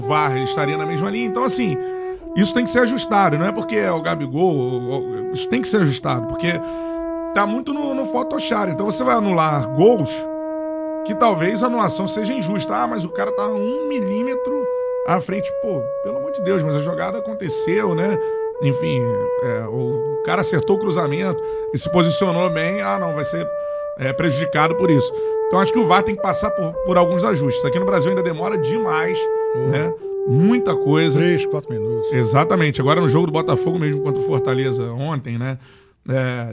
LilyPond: \new Staff \with { instrumentName = "horn" } { \time 4/4 \tempo 4 = 55 g'4 fis'4 e'2 | fis'4. e'4. dis'4~ | dis'1 | b'2 cis''2 |
a'4 b'4 a'2 | d''2 cis''8 b'8 a'4 | d''8 c''8 b'4 a'4. g'8~ | g'4 a'4 g'8 fis'8 g'4 | }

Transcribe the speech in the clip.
VAR, ele estaria na mesma linha. Então, assim, isso tem que ser ajustado. Não é porque é o Gabigol. Isso tem que ser ajustado, porque tá muito no, no Photoshop. Então, você vai anular gols que talvez a anulação seja injusta. Ah, mas o cara tá um milímetro à frente. Pô, pelo amor de Deus, mas a jogada aconteceu, né? Enfim, é, o cara acertou o cruzamento e se posicionou bem. Ah, não, vai ser é, prejudicado por isso. Então acho que o VAR tem que passar por, por alguns ajustes. Aqui no Brasil ainda demora demais, oh. né? Muita coisa. Três, quatro minutos. Exatamente. Agora no jogo do Botafogo mesmo contra o Fortaleza ontem, né? É,